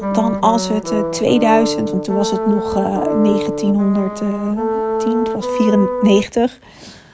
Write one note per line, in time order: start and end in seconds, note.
0.00 0.41 G3
0.41 0.82 F#3
0.82 1.24 E3
1.24 2.07 D3
2.07 2.91 A3
2.91 3.75 D3
3.76 4.55 G#3
4.55 5.39 A3
5.39 6.22 B3